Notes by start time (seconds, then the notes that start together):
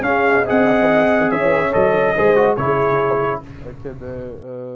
0.00 C#4 G#4 F5
0.45 C4 G#4 D#5 F#5
1.30 C#4 C#5 E5
1.72 F#3 A4 D#5
2.15 G#3 G#4 C5
2.35 F#4
2.56 C#3 E4 G#4 C#5